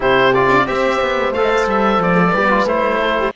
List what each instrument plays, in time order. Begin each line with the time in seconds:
0.00 cello C3, trombone E4, horn G4, oboe C5
0.33 trombone F4, oboe D5
0.66 cello C4, trombone G4, horn C5, oboe E5
1.00 cello B3
1.33 cello A3, trombone A4, oboe F5
1.66 cello G3, oboe E5
1.98 cello F3, oboe D5
2.31 cello G3, trombone G4, horn B4
2.49 trombone F4
2.66 cello A3, trombone E4, oboe C5
3.01 horn A4
3.18 horn G4